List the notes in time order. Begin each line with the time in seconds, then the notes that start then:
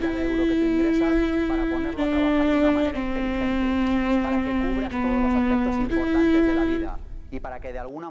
0.00 E4
1.97 D4
2.93 C4
4.90 B3
5.90 E4